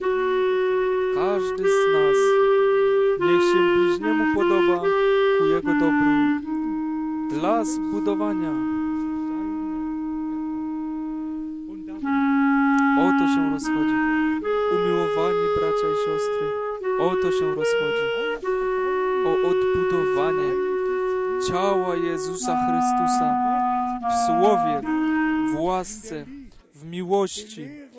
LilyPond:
\new Staff \with { instrumentName = "clarinet" } { \time 4/4 \tempo 4 = 75 fis'2 g'2 | f'4 dis'8 f'8 g'4 d'4 | dis'1~ | dis'2. cis'4~ |
cis'4 dis'4 gis'2~ | gis'4 fis'4 ais'4 fis'4~ | fis'1 | b2 ais4 dis'4 | }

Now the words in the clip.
Każdy z nas niech się bliźniemu podoba ku jego dobru, dla zbudowania. O to się rozchodzi. Umiłowani bracia i siostry, o to się rozchodzi. O odbudowanie ciała Jezusa Chrystusa w słowie, w łasce, w miłości,